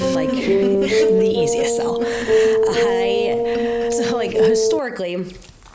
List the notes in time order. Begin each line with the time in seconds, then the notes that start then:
0.00 C4
0.45 G3
0.88 A3
1.34 A#3
2.26 A3
2.73 A#3
4.33 A3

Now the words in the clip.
like the easiest sell. I so like historically,